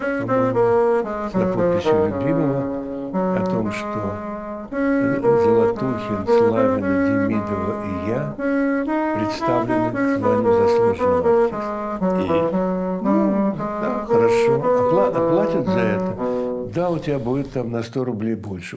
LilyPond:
\new Staff \with { instrumentName = "bassoon" } { \time 4/4 \tempo 4 = 115 cis'8 c'8 ais4 gis8 fis8 f8 dis8 | cis2 fis4 gis4~ | gis4 cis'4 ais4 gis4 | ais8 c'8 cis'4 gis2 |
cis'4 dis'4 e'8 dis'8 cis'8 b8 | ais4 b8 ais8 gis4 fis8 e8 | fis4 g4 gis4 ais4 | b4 e4 fis4 b,4 | }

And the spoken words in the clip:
по-моему, за подписью любимого о том, что э, Золотухин, Славина, Демидова и я представлены к званию заслуженного артиста. И? Ну, да, хорошо. Опла- оплатят за это. Да, у тебя будет там на 100 рублей больше.